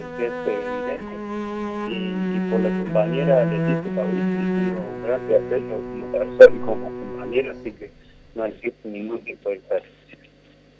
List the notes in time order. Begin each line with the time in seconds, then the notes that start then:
0.00 B3
1.00 G#3
1.90 F#3
2.88 E3
3.83 F#3
4.79 B2